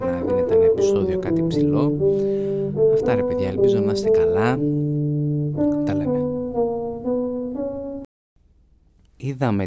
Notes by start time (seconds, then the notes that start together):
0.00 C4
0.26 B3
0.49 A3
0.76 G3
1.00 F#3
1.27 E3
1.52 D3
1.98 G3
2.76 A3
3.02 B3
3.56 G3
4.03 A3
4.53 D3
5.57 D4
6.04 B3
6.54 A#3
7.04 B3
7.54 C#4